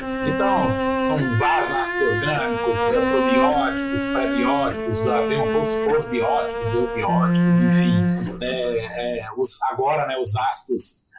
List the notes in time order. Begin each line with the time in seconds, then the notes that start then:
0.00 C4
1.19 F4
2.35 A#3
2.94 C4
3.52 C#4
4.72 A3
5.91 A#3
7.07 F3